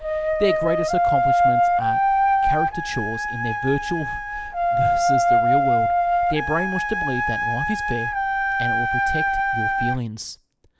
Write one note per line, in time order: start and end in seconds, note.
0.00 0.88 D#5
0.88 1.79 F5
1.79 2.70 G5
2.71 4.52 G#5
4.52 6.33 F5
6.33 8.14 G#5
8.14 9.95 G5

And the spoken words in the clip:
Their greatest accomplishments are caricatures in their virtual versus the real world. They're brainwashed to believe that life is fair and it will protect your feelings.